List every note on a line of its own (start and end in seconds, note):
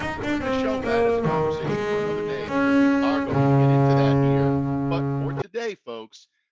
0.00 0.18 D#4
0.23 0.41 D4
0.41 0.82 C4
0.83 1.24 A#3
1.25 1.66 D#3
1.67 2.47 G#3
2.47 3.30 C#4
3.32 5.38 C#3